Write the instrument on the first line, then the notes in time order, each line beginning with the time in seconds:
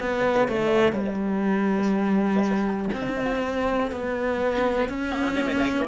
cello
0.00 B3
0.48 A3
0.92 G3
2.92 C4
3.91 B3
4.89 C#4